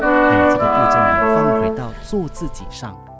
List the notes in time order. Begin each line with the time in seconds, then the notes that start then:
0.00 B3 D4 F#4 D5
0.58 G#3 B3 E4
1.15 A3 C#5